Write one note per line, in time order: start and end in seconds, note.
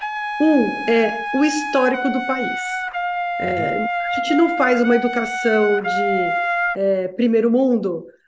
0.00 1.93 G#5
1.93 2.89 F#5
2.93 4.83 F5
4.83 5.80 F#5
5.84 6.75 F5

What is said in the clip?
Um é o histórico do país. É, a gente não faz uma educação de é, primeiro mundo